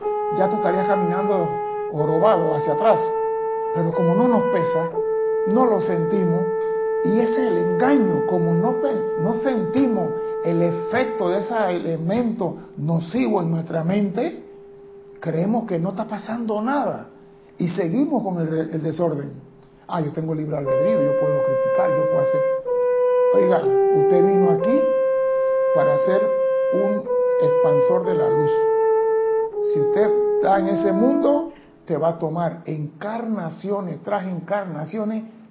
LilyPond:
\new Staff \with { instrumentName = "horn" } { \time 4/4 \tempo 4 = 61 gis'2 a'2 | b'4 a'2.~ | a'1 | g'1~ |
g'1~ | g'4 c''2 b'4 | g'4 c''2~ c''8 b'8~ | b'8 a'4. gis'4 e'4 | }